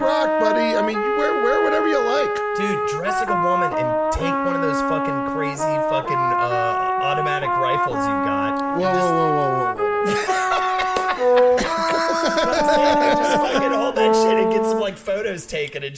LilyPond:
\new Staff \with { instrumentName = "trombone" } { \time 4/4 \tempo 4 = 129 dis'2 gis'2~ | gis'2~ gis'8 fis'8 f'4 | dis'4 cis'2. | dis'4 f'4 fis'2 |
f'4 cis'2 fis'4~ | fis'4 gis'4 fis'2 | b4 e'2 d'4~ | d'4 cis'4 a2 | }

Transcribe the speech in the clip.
rock, buddy. I mean, you wear wear whatever you like. Dude, dress like a woman and take one of those fucking crazy fucking uh, automatic rifles you've got. Whoa, just, whoa, whoa, whoa, whoa, whoa, whoa. You know what I'm saying? Just fucking hold that shit and get some like photos taken and